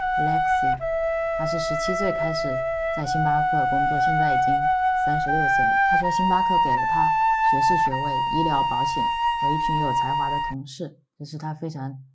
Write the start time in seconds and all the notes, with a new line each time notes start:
0.00 F#5
0.79 E5
3.03 F#5
5.27 G5
6.02 A#5
6.76 A5
7.90 A#5